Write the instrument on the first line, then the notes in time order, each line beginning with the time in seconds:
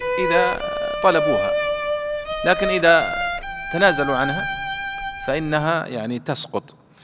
violin
0.00 B4
0.59 D5
2.25 D#5
2.84 F5
3.41 G5